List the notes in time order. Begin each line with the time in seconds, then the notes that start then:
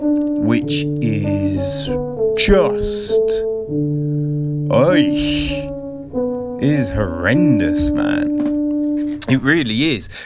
0.00 D4
0.62 D3
1.23 D4
1.55 C#4
1.87 B3
2.16 A3
2.46 G#3
3.08 A3
3.67 D3
4.89 D4
5.46 C#4
6.13 B3
6.72 C#4
7.32 D4